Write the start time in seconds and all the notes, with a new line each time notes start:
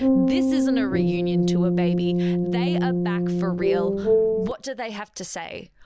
0.00 C4
0.92 F3
3.60 G3
4.03 A3